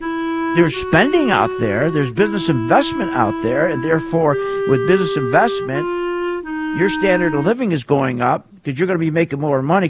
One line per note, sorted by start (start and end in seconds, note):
0.00 0.70 E4
0.70 2.13 F#4
2.16 4.29 E4
4.29 5.71 G4
5.71 6.43 F4
6.43 7.50 D#4